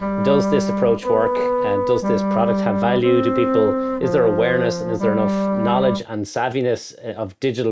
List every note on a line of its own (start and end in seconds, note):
0.00 0.99 G3
1.02 2.01 B3
2.01 3.01 G3
3.01 4.00 C4
4.00 4.99 F3
4.99 5.99 G3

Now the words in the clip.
does this approach work? Uh, does this product have value? Do people, is there awareness and is there enough knowledge and savviness uh, of digital